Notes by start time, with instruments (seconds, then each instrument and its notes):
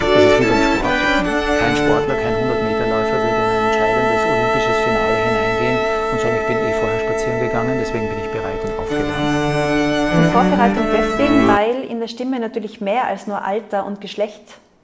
0.00 cello D4, viola F#4, violin A4 D5
0.41 cello C#4, viola E4, violin A5
0.81 cello B3, viola D4, violin B4 G5
1.05 cello C#4
1.23 cello D4, violin A4 F#5
1.65 cello D3
2.05 cello A3, viola C#4, violin E5
8.88 cello D3, viola D4, violin F#5
10.11 cello E3
10.33 cello F#3
10.54 cello G3
10.75 cello A3, violin E5
11.16 cello A2, viola C#4
11.39 violin G4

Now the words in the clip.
Das ist wie beim Sport. Mhm. Kein Sportler, kein 100-Meter-Läufer würde in ein entscheidendes olympisches Finale hineingehen und sagen, ich bin eh vorher spazieren gegangen, deswegen bin ich bereit und aufgewärmt. Die Vorbereitung deswegen, weil in der Stimme natürlich mehr als nur Alter und Geschlecht